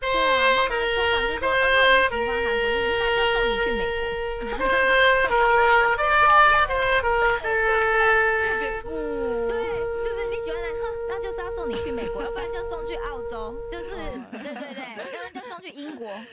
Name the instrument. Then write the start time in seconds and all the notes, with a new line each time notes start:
oboe
0.02 C5
0.70 A#4
1.41 C5
2.10 A#4
4.59 C5
5.29 A#4
5.97 D5
6.68 C5
7.02 A#4
7.43 A4
8.83 A#4